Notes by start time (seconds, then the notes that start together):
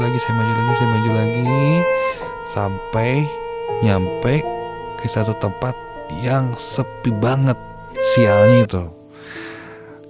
0.00 A#4
1.46 C5
2.15 A#4
7.95 C5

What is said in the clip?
lagi, saya maju lagi, saya maju lagi sampai nyampe ke satu tempat yang sepi banget sialnya itu.